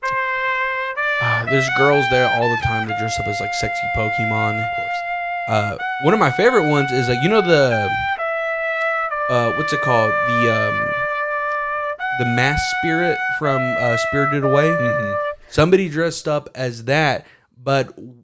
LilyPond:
\new Staff \with { instrumentName = "trumpet" } { \time 4/4 \tempo 4 = 125 c''2 d''4 e''8 fis''8 | g''4 a''8 g''8 f''2~ | f''1 | fis''1 |
g''4 e''2 d''4~ | d''1~ | d''4 fis''2. | e''2 d''2 | }